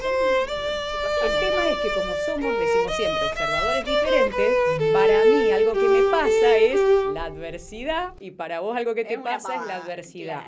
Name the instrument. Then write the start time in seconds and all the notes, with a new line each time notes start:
violin
0.00 C5
0.47 D5
2.41 A#4
2.87 D#5
3.35 E5
3.85 D5
4.05 C5
4.32 B4
4.78 A4
5.73 G4
6.23 A4
6.71 G4